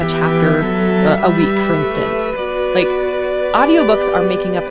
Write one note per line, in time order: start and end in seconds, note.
0.00 0.58 E3
0.00 1.16 B3
0.00 0.57 G4
0.00 2.34 E5
0.60 1.17 F#3
0.60 1.19 A4
1.17 1.74 G3
1.17 2.35 G4
1.17 4.70 B4
1.74 2.32 A3
2.35 4.70 B3
2.35 3.52 F#4
2.35 4.70 D5
3.52 4.70 G4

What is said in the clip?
a chapter uh, a week, for instance. Like, audiobooks are making up